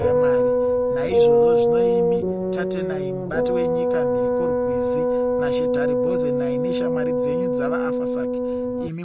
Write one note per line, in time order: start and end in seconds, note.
0.00 1.10 B3
1.10 2.20 A#3
2.20 3.31 F#3
3.33 8.89 B3